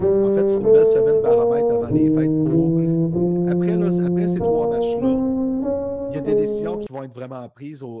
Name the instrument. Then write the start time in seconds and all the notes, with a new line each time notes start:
tuba
0.00 G3
0.62 A3
1.24 A#3
1.90 D#3
2.49 E3
3.14 F3
4.39 A#3
5.01 C4
5.62 C#4
6.24 G#3